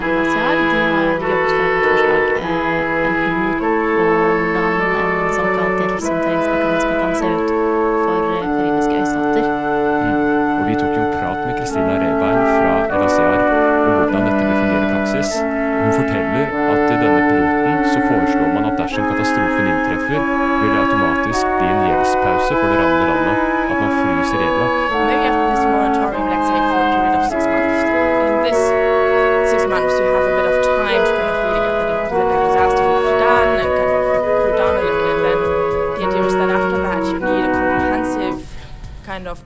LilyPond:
<<
  \new Staff \with { instrumentName = "flute" } { \time 4/4 \tempo 4 = 50 b'2. cis''4 | d''4 e''4 cis''4 fis''4~ | fis''4.~ fis''16 e''4 d''4 e''16~ | e''4.~ e''16 fis''2 gis''16~ |
gis''4.~ gis''16 fis''4 gis''4~ gis''16~ | gis''8. fis''4 gis''8 fis''8 e''4~ e''16~ | e''8. dis''4 e''4 fis''8. e''8 | dis''4 cis''2 b'4 | }
  \new Staff \with { instrumentName = "oboe" } { \time 4/4 gis'4 a'4 gis'4 a'4~ | a'4 b'4 a'2~ | a'2~ a'16 g'8 fis'4 b'16~ | b'8. a'2. gis'16~ |
gis'8. cis''4. b'4. cis''16~ | cis''4.~ cis''16 c''4 gis'4 cis''16~ | cis''8. b'2~ b'16 cis''4~ | cis''8 b'4. ais'4 fis'4 | }
  \new Staff \with { instrumentName = "clarinet" } { \time 4/4 e'4 fis'4 e'2 | fis'4 e'2 d'4~ | d'4.~ d'16 cis'4 d'4~ d'16~ | d'8. cis'4 d'2 dis'16~ |
dis'8. e'4 fis'4 e'4~ e'16~ | e'8. dis'8 cis'8 dis'4 e'4 fis'16~ | fis'4.~ fis'16 gis'4 fis'4~ fis'16~ | fis'8 gis'16 a'16 gis'4 fis'8. e'16 dis'4 | }
  \new Staff \with { instrumentName = "bassoon" } { \time 4/4 e4. dis8 e4 a4 | gis8 fis8 gis4 a4 d4~ | d4.~ d16 a4 b8 a8 g16~ | g8. a4 d4 cis'4 c'16~ |
c'8. cis'4 dis'4 e'8 dis'8 cis'16~ | cis'16 b8 a4 gis4 cis'8 b8 ais16~ | ais8. b4 ais16 gis8. ais4~ ais16 | b4 e4 fis4 b,4 | }
>>